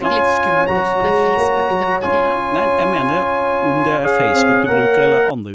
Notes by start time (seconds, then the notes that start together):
0.00 C#4 F4 C#5 G#5
0.66 F#3 F#4 A#5
1.01 G#3
1.36 A#3
1.69 F#3
2.01 C#4 F4 G#5
4.02 G#4 F5
4.33 C4
4.65 A#3 A#4 F#5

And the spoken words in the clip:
det ikke litt skummelt også med det Facebook-demokratiet, da? Nei, jeg mener om det er Facebook du bruker eller andre